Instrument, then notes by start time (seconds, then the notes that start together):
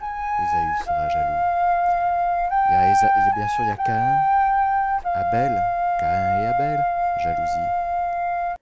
flute
0.00 G#5
0.86 F5
2.49 G5
3.32 G#5
3.76 G5
5.03 F5